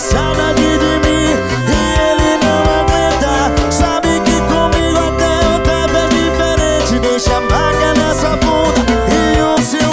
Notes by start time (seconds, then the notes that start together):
0.00 C4 G4 C5 E5
1.62 F4 A5
2.40 E4 G4 G5
3.23 D4 A4 F5
4.02 G3 G4 B4
4.80 C4 C5 E5
7.21 B3 D5
8.01 C4 C5 E5
8.44 B3
8.83 A3 A4 F5